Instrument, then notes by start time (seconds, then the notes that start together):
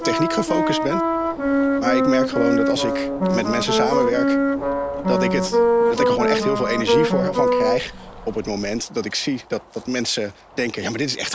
bassoon
0.00 E4
0.46 D#4
0.88 E4
1.37 C#4
1.82 C4
2.31 C#4
2.75 C#3
3.19 F#3
3.42 G#3
3.65 A3
3.87 B3
4.10 C#4
4.59 C#3
5.03 F#3
5.50 A#3
5.95 B3
6.17 A3
6.39 G#3
6.85 A#3
7.09 F#3
7.32 B3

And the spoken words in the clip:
techniek gefocust ben. Maar ik merk gewoon dat als ik met mensen samenwerk, dat ik, het, dat ik er gewoon echt heel veel energie voor, van krijg. Op het moment dat ik zie dat, dat mensen denken, ja, maar dit is echt